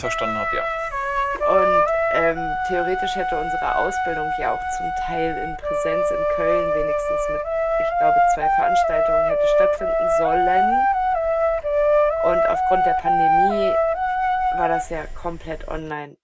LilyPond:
\new Staff \with { instrumentName = "flute" } { \time 4/4 \tempo 4 = 129 e''2 cis''4 d''4 | e''4 fis''2.~ | fis''1 | d''1 |
e''4 f''4 g''8 f''8 e''4 | d''4 e''4 fis''4 g''8 fis''8 | e''4 d''4 e''4 fis''4 | g''4 e''4 fis''2 | }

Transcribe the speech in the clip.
verstanden habe, ja. Und ähm, theoretisch hätte unsere Ausbildung ja auch zum Teil in Präsenz in Köln wenigstens mit, ich glaube, zwei Veranstaltungen hätte stattfinden sollen. Und aufgrund der Pandemie war das ja komplett online.